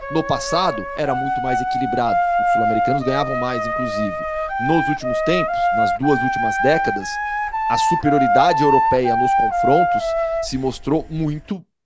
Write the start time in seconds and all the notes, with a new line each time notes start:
0.00 C#5
1.01 F#5
2.02 F5
3.00 D#5
4.48 G5
5.00 D#5
5.47 F5
6.02 G5
6.99 G#5
7.51 A5
8.03 F5
8.47 A5
9.03 G5
9.50 F5
9.99 E5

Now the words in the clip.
No passado, era muito mais equilibrado. Os sul-americanos ganhavam mais, inclusive. Nos últimos tempos, nas duas últimas décadas, a superioridade europeia nos confrontos se mostrou muito